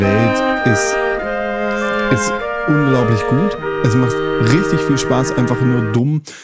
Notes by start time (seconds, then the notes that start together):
0.00 C4 D#4 D#5 G5
0.57 A#3 G4
1.18 G#3 C5 F5
1.80 D5
2.09 C5
2.40 A#3 A#4 D5
2.95 G#4 D#5
3.58 D#3 G4 A#4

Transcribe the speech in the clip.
Welt ist, ist unglaublich gut. Es macht richtig viel Spaß, einfach nur dumm